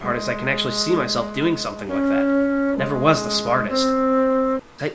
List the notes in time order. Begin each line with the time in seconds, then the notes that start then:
0.03 G#3
1.87 C#4
2.77 G#3
3.68 C4